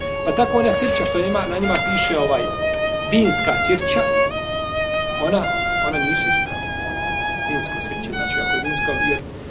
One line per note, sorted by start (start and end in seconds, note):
0.00 1.60 C#5
1.61 2.15 F5
2.16 3.23 D#5
3.23 3.77 F5
3.80 4.30 C#5
4.30 5.38 D#5
5.42 5.92 F5
5.92 6.46 G5
6.46 8.08 G#5
8.12 8.64 F#5
8.64 9.18 G#5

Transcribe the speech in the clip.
Pa tako ona sirća što ima, na njima piše ovaj vinska sirća, ona, ona nisu ispravna. Vinsko sirće, znači ako je vinsko, jer